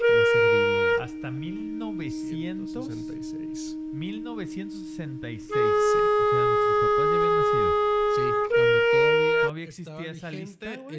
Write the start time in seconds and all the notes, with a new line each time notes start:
0.00 A#4
1.00 D#4
5.50 G#4
8.50 A#4